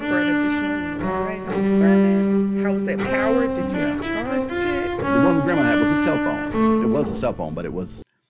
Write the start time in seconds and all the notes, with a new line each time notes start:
0.00 D4
1.01 F#3
1.52 G3
3.05 C4
3.74 D4
4.02 E4
4.25 C4
4.49 F4
5.02 C#4
5.51 D4
6.52 A3